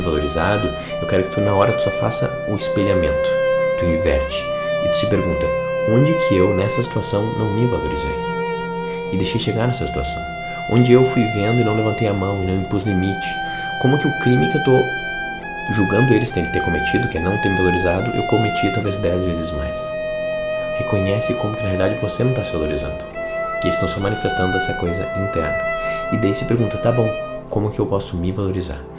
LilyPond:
\new Staff \with { instrumentName = "violin" } { \time 4/4 \tempo 4 = 70 dis''4 d''2 c''4~ | c''4 d''4 c''2 | ais'2. f''4~ | f''2. g''4~ |
g''2 gis''4 g''4 | gis''4 f''4 dis''2~ | dis''2. e''4 | fis''4 e''2 dis''4 | }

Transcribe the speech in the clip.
valorizado, eu quero que tu na hora tu só faça o espelhamento. Tu inverte e tu se pergunta: onde que eu nessa situação não me valorizei? E deixei chegar nessa situação onde eu fui vendo e não levantei a mão e não impus limite. Como que o crime que eu estou julgando eles ter cometido, que é não ter me valorizado, eu cometi talvez dez vezes mais. Reconhece como que na realidade você não está se valorizando. E eles estão só manifestando essa coisa interna. E daí se pergunta, tá bom, como que eu posso me valorizar?